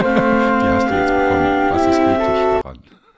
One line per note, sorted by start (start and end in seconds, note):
0.00 0.89 A3
0.00 0.89 C4
0.00 0.87 C5
0.00 1.74 F5
0.88 1.76 B3
0.88 1.72 D4
0.88 2.18 G4
1.72 2.61 C4
1.72 2.16 E4
1.72 2.61 E5
2.18 2.61 F#4
2.18 2.61 A4